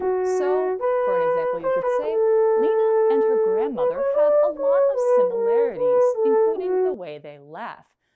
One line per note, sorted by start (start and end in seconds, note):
0.00 0.79 F#4
0.79 1.60 B4
1.62 1.82 C5
1.82 2.02 B4
2.03 3.74 A4
3.75 3.94 B4
3.94 4.13 C#5
4.13 4.54 D5
4.56 4.93 C#5
4.93 5.30 B4
5.30 5.71 A#4
5.75 6.14 B4
6.14 6.55 A4
6.55 6.94 F#4